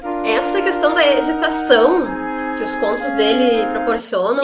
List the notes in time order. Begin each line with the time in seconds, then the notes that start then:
0.00 D4 F4 A#4 F5
0.99 D#4 F#5
2.00 C4 G#4 G#5
2.99 C#4 F5
3.49 C4 D#4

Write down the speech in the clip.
essa questão da hesitação que os contos dele proporcionam.